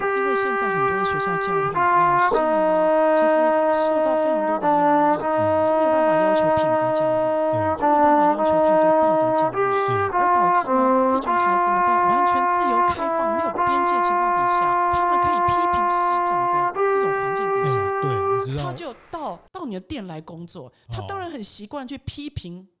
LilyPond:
\new Staff \with { instrumentName = "trombone" } { \time 4/4 \tempo 4 = 104 g'2. f'4 | dis'1 | d'4 dis'2.~ | dis'4. d'4 dis'4.~ |
dis'8 g'4 f'4 c'4 f'8~ | f'2~ f'8 e'4 f'8~ | f'1~ | f'4 g'2. | }